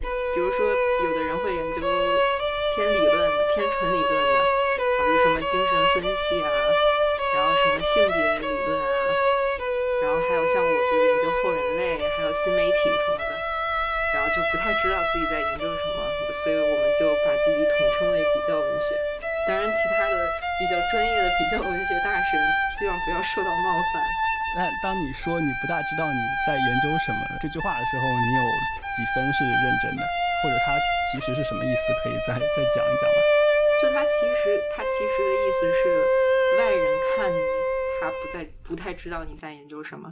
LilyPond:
\new Staff \with { instrumentName = "violin" } { \time 4/4 \tempo 4 = 50 b'4. cis''8 d''4 cis''4 | b'8 cis''8 d''4 cis''8 d''16 e''16 cis''4 | b'2 d''4 e''4~ | e''4 d''2. |
e''4 f''4 g''4 a''4~ | a''4 g''2 a''4 | g''4 f''4 dis''4 d''4~ | d''4 c''2. | }